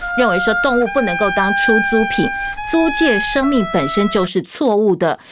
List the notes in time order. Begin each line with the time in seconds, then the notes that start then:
0.00 F5
0.85 G5
2.56 G#5
3.42 E5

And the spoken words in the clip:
认为说动物不能够当出租品，租借生命本身就是错误的。